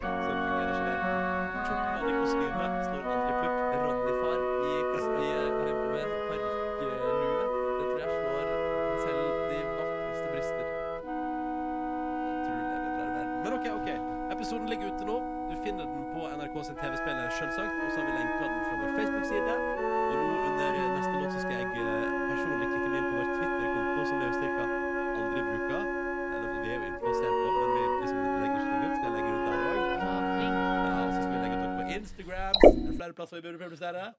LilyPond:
<<
  \new Staff \with { instrumentName = "flute" } { \time 4/4 \tempo 4 = 60 cis''2. dis''4~ | dis''1 | e''2. fis''4~ | fis''1~ |
fis''8. gis''2. a''16~ | a''4~ a''16 gis''2~ gis''8.~ | gis''2. ais''4 | gis''4.~ gis''16 fis''2~ fis''16 | }
  \new Staff \with { instrumentName = "oboe" } { \time 4/4 fis'1 | b'1~ | b'1~ | b'1~ |
b'2~ b'8. cis''4~ cis''16~ | cis''1~ | cis''1~ | cis''4. b'8 ais'2 | }
  \new Staff \with { instrumentName = "clarinet" } { \time 4/4 ais4. b8 cis'8 ais8 b4 | fis'2 gis'4 a'8 fis'8 | gis'2. dis'4~ | dis'1~ |
dis'8. e'2. fis'16~ | fis'4.~ fis'16 f'2~ f'16~ | f'2. fis'4~ | fis'8 dis'8 f'4 cis'2 | }
  \new Staff \with { instrumentName = "bassoon" } { \time 4/4 fis,4 fis8 gis8 ais8 fis8 b4~ | b4 a4 gis4 b4 | e2. b4~ | b1~ |
b8. e'4 dis'4 cis'8 b8 a16~ | a16 gis8 fis4 cis'2~ cis'16~ | cis'2. ais8 b8 | cis'4 cis4 fis2 | }
>>